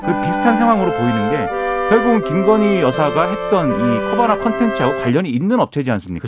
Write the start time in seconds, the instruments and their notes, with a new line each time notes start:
0.00 bassoon G3, clarinet D4, oboe B4, flute G5
0.70 bassoon A3, clarinet A4, oboe C5, flute F5
1.46 bassoon B3, clarinet G4, oboe D5
2.19 bassoon C4, oboe C5, flute E5
2.90 bassoon F3, clarinet A4, flute D5
3.65 bassoon G3, clarinet G4, oboe B4
4.37 bassoon C3, oboe C5, flute E5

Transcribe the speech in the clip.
그 비슷한 상황으로 보이는 게 결국은 김건희 여사가 했던 이 코바나 컨텐츠하고 관련이 있는 업체지 않습니까?